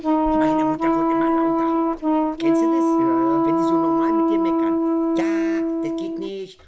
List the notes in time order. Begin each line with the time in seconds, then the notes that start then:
0.00 D#4
0.76 E4
1.99 D#4
2.35 E4